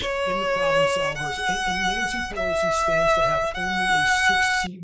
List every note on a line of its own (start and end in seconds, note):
0.02 1.15 C#5
1.15 2.33 F#5
2.36 3.53 E5
3.53 4.67 F#5